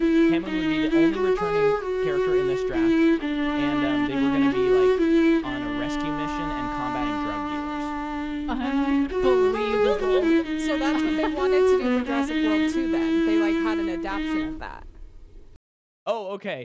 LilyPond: \new Staff \with { instrumentName = "viola" } { \time 4/4 \tempo 4 = 132 e'4 dis'4 e'8 fis'8 gis'4 | fis'2 e'4 d'4~ | d'4 cis'4 fis'4 e'4 | d'1~ |
d'2. cis'4 | fis'4 gis'4 fis'8 e'8 dis'4~ | dis'4 fis'4 b8 cis'8 dis'4 | e'2. dis'4 | }